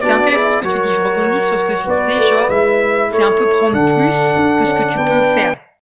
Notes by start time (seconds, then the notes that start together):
0.00 B3 D4 F#4 D5
0.31 E4 G#4
0.62 F#3 F#4 A#4 C#5
1.84 B3 B4 D5
2.17 A3
2.48 G#3 E4 E5
3.10 A3 A4 C#5
3.72 D3 D4 F#5
4.36 D4
4.65 C#4
4.95 B3 B4 G5